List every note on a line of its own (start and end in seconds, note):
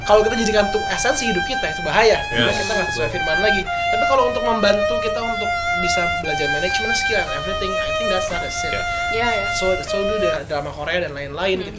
0.00 2.07 G5
2.08 3.11 G#5
3.12 3.63 G5
3.65 4.17 F5
4.17 5.21 D#5
5.21 6.23 F5
6.23 7.26 G5
7.26 8.29 D#5
8.30 9.86 F5
9.86 10.38 D#5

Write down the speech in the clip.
kalau kita jadikan untuk esensi hidup kita itu bahaya karena Yes, kita nggak sesuai firman lagi. Tapi kalau untuk membantu kita untuk bisa belajar management skill and everything, I think that's not a sin. Ya. Ya ya. So so do the drama Korea dan lain-lain gitu.